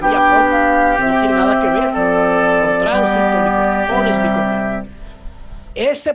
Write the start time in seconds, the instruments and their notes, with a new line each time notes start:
0.00 bassoon B3, clarinet D4, oboe G4, flute G5
0.51 flute F5
0.97 clarinet C4, bassoon C4, flute E5
1.92 bassoon F3, oboe A4, flute D5
2.91 bassoon G3, clarinet B3, oboe G4
3.86 bassoon C3, clarinet G3, flute E5